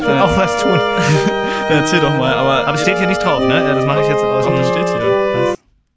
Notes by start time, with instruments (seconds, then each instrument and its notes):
0.00 tuba A#3, saxophone A#4, violin D5, clarinet F5
0.57 tuba G#3
1.10 tuba G3, violin D#5, clarinet G5
1.69 tuba D#3
2.22 tuba A#3, violin D5, clarinet F5
2.78 saxophone G#4
3.33 tuba C4, saxophone G4, clarinet D#5
3.89 tuba G#3, saxophone G#4, violin C5
4.43 tuba F3, clarinet D5
5.00 tuba G3, saxophone G4, violin B4
5.31 saxophone F4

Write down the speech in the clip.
Ich will auch was tun. dann erzähl doch mal. Aber, aber es steht hier nicht drauf, ne? Äh, das mache ich jetzt aus. Doch, das steht hier. Was?